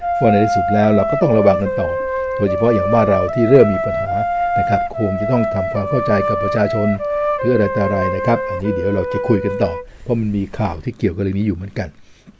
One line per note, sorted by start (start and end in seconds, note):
0.00 0.81 F5
0.81 1.20 E5
1.20 1.61 D5
1.64 2.45 C5
2.45 3.27 D5
3.27 4.06 E5
4.06 4.88 F5
4.92 5.74 E5
5.74 6.56 D5
6.56 6.97 E5
6.98 7.38 D5
7.38 8.61 C5
8.63 9.86 B4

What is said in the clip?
ว่าในที่สุดแล้วเราก็ต้องระวังกันต่อโดยเฉพาะอย่างว่าเราที่เริ่มมีปัญหานะครับคงจะต้องทำความเข้าใจกับประชาชนหรืออะไรต่ออะไรนะครับ อันนี้เดี๋ยวเราจะคุยกันต่อเพราะมันมีข่าวที่เกี่ยวกับเรื่องนี้อยู่เหมือนกัน